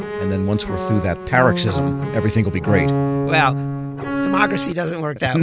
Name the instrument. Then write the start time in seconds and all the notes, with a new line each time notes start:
double bass
0.00 G#3
0.67 F#3
1.35 F3
1.71 C#3
2.02 G#3
2.65 C#3
4.04 C#4